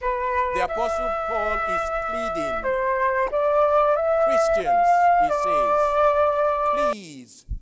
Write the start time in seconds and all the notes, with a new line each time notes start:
0.01 B4
0.67 E5
2.63 C5
3.31 D5
3.96 E5
4.63 F5
5.28 D5